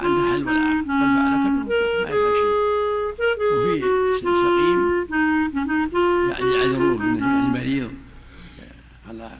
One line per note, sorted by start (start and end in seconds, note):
0.00 0.42 F4
0.42 0.84 D#4
0.84 1.66 C#4
1.66 2.08 A#4
2.09 3.14 G#4
3.18 3.36 A#4
3.36 3.78 G#4
3.78 4.20 F#4
4.22 5.07 F4
5.08 5.50 D#4
5.52 5.65 C#4
5.65 5.87 D#4
5.92 6.34 F4
6.37 6.75 F#4
6.75 6.96 F4
6.96 7.16 D#4
7.16 7.58 C#4